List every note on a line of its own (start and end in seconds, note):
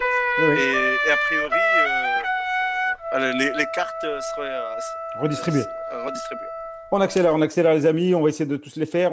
0.00 0.72 B4
0.72 1.46 D5
1.51 1.85 E5
1.85 2.03 F#5
2.03 2.22 G5
2.23 2.97 F#5
2.97 7.38 E5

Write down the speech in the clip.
Oui. Et, et, a priori, euh, les, les, cartes seraient redistribuées. redistribuées. On accélère, on accélère les amis, on va essayer de tous les faire.